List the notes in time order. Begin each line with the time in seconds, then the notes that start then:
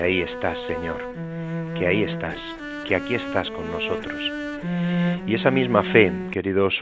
0.00 B3
1.15 E3
2.33 E4
2.58 D4
2.90 C#4
3.45 A3
4.03 D4
4.62 F3
5.17 F#3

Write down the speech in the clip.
ahí estás, Señor, que ahí estás, que aquí estás con nosotros. Y esa misma fe, queridos